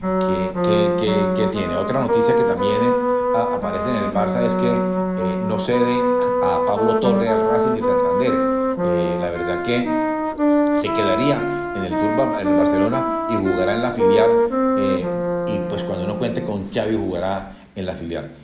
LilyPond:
\new Staff \with { instrumentName = "bassoon" } { \time 4/4 \tempo 4 = 116 fis4 f4 fis4 gis4 | ais4 b2 gis4 | fis2. b4~ | b4 a8 g8 a4 b4 |
c'4 f4 f'4 dis'4 | d'4 e'4 f'4 dis'4 | d'4 e'4 f'4 ais4 | c'4 f2. | }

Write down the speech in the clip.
qué, qué, qué, tiene. Otra noticia que también aparece en el Barça es que eh, no cede a Pablo Torre al Racing de Santander. Eh, la verdad que se quedaría en el fútbol en el Barcelona y jugará en la filial eh, y pues cuando uno cuente con Xavi jugará en la filial.